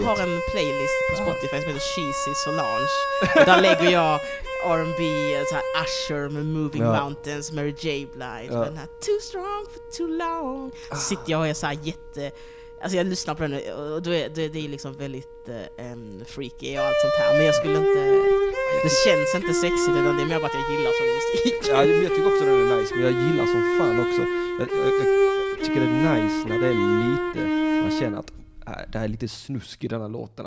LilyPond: \new Staff \with { instrumentName = "violin" } { \time 4/4 \tempo 4 = 68 c''2 cis''2~ | cis''4 c''2 ais'4~ | ais'1~ | ais'1~ |
ais'2. d''4 | g'4 c''4 f'4 ais'4~ | ais'8 gis'8 g'4 f'2 | g'4 dis'4 f'4 dis'4 | }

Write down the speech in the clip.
jag har en playlist på Ja. Spotify som heter Cheesy Solange. Där lägger jag R&B, så här Usher med Moving Ja. Mountains, Mary J. Blige, Ja. den här Too strong for too long. Så sitter jag och är så här jätte... Alltså jag lyssnar på den och då är, då är det är liksom väldigt um, freaky och allt sånt här. Men jag skulle inte... Det känns inte sexigt utan det är mer bara att jag gillar sån musik. Ja, men jag tycker också den är nice, men jag gillar som fan också. Jag, jag, jag, jag tycker det är nice när det är lite, man känner att äh, det här är lite snusk i denna låten.